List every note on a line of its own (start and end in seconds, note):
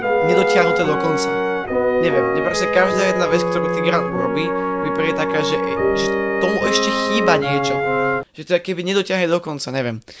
0.00 0.82 G#3
0.00 0.82 B3
0.00 0.85 G#4
0.00 0.84 F5
0.82 1.64 F#3
0.82 1.67 C#4
0.82 1.65 A#4
0.82 1.66 F#5
1.65 2.09 B3
1.65 2.47 F#4
1.65 3.31 D#5
2.09 2.50 A#3
2.09 2.51 C#4
2.49 2.91 G#3
2.49 4.13 G#4
2.49 4.14 B4
2.91 3.31 F#3
3.31 4.12 F3
3.31 5.75 C#5
4.12 5.76 F#3
4.12 6.60 C#4
4.12 6.60 A#4
5.75 6.59 G3
5.75 7.40 D#5
6.59 7.40 G#3
6.59 7.42 C4
6.59 8.23 G#4
7.40 8.22 C#3
7.40 7.83 C#4
7.40 8.23 F5
7.83 8.23 C4